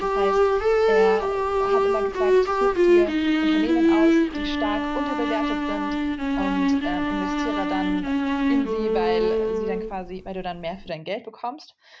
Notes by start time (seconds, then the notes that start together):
0.00 G4
0.60 A4
1.19 G4
2.14 F#4
2.45 G4
2.75 F4
3.07 D#4
3.66 E4
4.33 D4
6.18 C#4
6.81 D4
8.03 C#4
8.65 A3